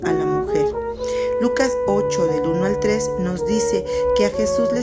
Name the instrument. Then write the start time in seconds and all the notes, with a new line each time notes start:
horn
0.02 F#4
0.47 G#4
0.73 A#4
0.97 B4
3.37 A#4
3.84 B4
4.31 C#5